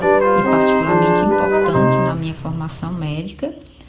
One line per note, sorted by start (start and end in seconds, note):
0.00 0.43 G3
0.00 0.23 D4
0.00 0.43 B4
0.00 0.20 D5
0.20 0.44 F4
0.20 1.28 C5
0.43 0.86 C4
0.43 0.86 D#4
0.43 0.84 G4
0.84 1.26 F3
0.84 1.50 D4
0.84 1.27 G#4
1.26 1.69 G3
1.26 2.16 G4
1.26 1.72 B4
1.50 1.61 D#4
1.63 1.72 F4
1.72 2.17 C3
1.72 2.16 D#4
1.72 2.15 C5